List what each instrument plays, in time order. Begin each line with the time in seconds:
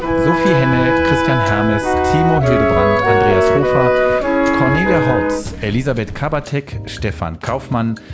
0.00 bassoon E3, clarinet E4, oboe B4, flute G#5
1.23 bassoon E4
1.81 bassoon D#4, clarinet F#4, flute F#5
2.40 bassoon C#4, clarinet G#4, oboe C#5, flute E5
2.73 bassoon B3
3.00 bassoon A#3, clarinet F#4, flute F#5
3.29 flute E5
3.60 bassoon B3, oboe B4, flute D#5
4.20 bassoon C#4, clarinet E4, oboe G#4, flute C#5
4.80 bassoon G#3, clarinet D#4, flute B4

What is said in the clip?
Sophie Henne, Christian Hermes, Timo Hildebrand, Andreas Hofer, Cornelia Horz, Elisabeth Kabatek, Stefan Kaufmann,